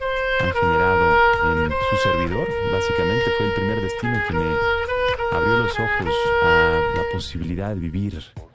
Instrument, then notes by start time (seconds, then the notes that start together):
oboe
0.00 C5
0.54 A#4
1.69 C5
2.30 A#4
4.03 G#4
4.32 A#4
4.87 B4
5.17 A#4
5.74 G#4
6.04 A#4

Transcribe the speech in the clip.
han generado en su servidor. Básicamente fue el primer destino que me abrió los ojos a la posibilidad de vivir